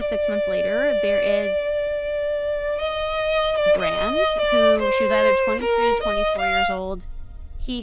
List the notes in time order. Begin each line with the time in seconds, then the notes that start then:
0.00 D5
2.79 D#5
3.56 D5
3.79 D#5
4.38 D5
4.79 C5
5.61 A#4
6.00 D#5
6.38 F5